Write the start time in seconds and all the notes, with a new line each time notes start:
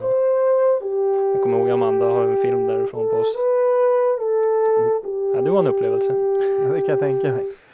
0.00 C5
0.81 G4
2.93 A4
3.34 B4
4.17 A4
5.04 G4